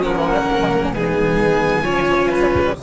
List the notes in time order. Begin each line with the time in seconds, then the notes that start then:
0.00 A#3 C#4 A#4 F#5
0.93 B3 D#4 G#4 G#5
1.82 C#4 F4 C#5
2.30 B4